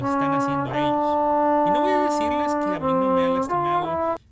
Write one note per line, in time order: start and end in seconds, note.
0.00 0.70 C#4
0.71 2.79 D4
2.79 3.48 C4
3.48 3.83 F4
3.83 4.17 E4